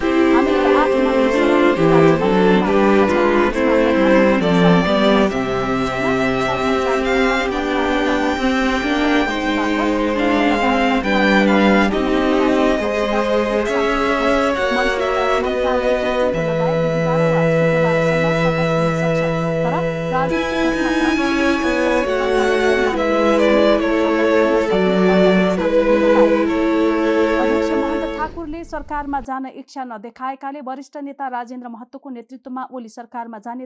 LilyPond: <<
  \new Staff \with { instrumentName = "violin" } { \time 4/4 \tempo 4 = 68 c''2. b'4 | c''4 d''4 e''2 | f''8 g''2. f''8~ | f''8 g''8 f''8 dis''2 e''8~ |
e''8 fis''8 e''8 dis''4 e''4.~ | e''2. gis''4~ | gis''4 fis''4 e''8 d''8 cis''4 | d''4 b'4 cis''2 | }
  \new Staff \with { instrumentName = "violin" } { \time 4/4 g'4. f'8 g'8 a'8 g'8 f'8 | e'4 a'8 g'2~ g'8~ | g'2~ g'8 c''4.~ | c''8 b'4 g'4 c''4 cis''8~ |
cis''4. b'2~ b'8~ | b'1 | cis''2 b'4 a'4~ | a'4 b'4 a'2 | }
  \new Staff \with { instrumentName = "viola" } { \time 4/4 e'8 d'8 c'8 d'8 e'8 d'4. | c'4. b8 c'2~ | c'8 d'4 c'8 d'8 dis'4 d'8 | c'8 d'4 dis'4 gis'4.~ |
gis'8 fis'2 gis'4.~ | gis'2. e'4~ | e'4 fis'4 e'2 | fis'4 e'2. | }
  \new Staff \with { instrumentName = "cello" } { \time 4/4 c'8 b8 a4 e8 fis8 g8 gis8 | a8 g8 f8 g8 c4. c'8~ | c'8 b4 c'8 ais8 gis4.~ | gis8 g4 c'4 gis4 cis'8~ |
cis'8 ais4 b4 e4.~ | e2. e'8 dis'8 | cis'8 b8 a4 gis4 a4 | fis4 gis4 a2 | }
>>